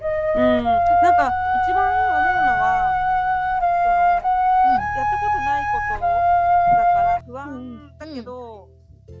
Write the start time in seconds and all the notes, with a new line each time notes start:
0.00 D#5
0.63 F5
1.22 F#5
3.60 F5
4.22 F#5
4.77 G#5
5.99 F5